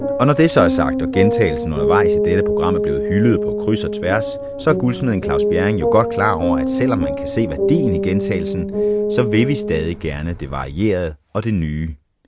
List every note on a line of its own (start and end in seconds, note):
0.00 0.56 C#4
0.56 1.13 C4
1.13 1.71 A#3
1.75 4.06 G#3
4.06 4.65 C#4
4.68 5.22 F#3
5.22 5.80 G#3
5.81 6.39 A#3
6.39 6.98 C4
6.99 7.56 C#4
7.56 8.71 G3
8.71 9.88 G#3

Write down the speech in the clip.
Og når det så er sagt, og gentagelsen undervejs i dette program er blevet hyldet på kryds og tværs, så er guldsmeden Claus Bjerring jo godt klar over, at selvom man kan se værdien i gentagelsen, så vil vi stadig gerne det varierede og det nye.